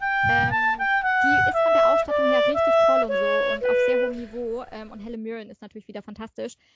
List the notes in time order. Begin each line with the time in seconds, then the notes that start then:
0.00 G5
0.50 A5
0.78 G5
1.02 F#5
1.53 E5
2.07 D5
2.53 E5
3.08 C#5
3.60 B4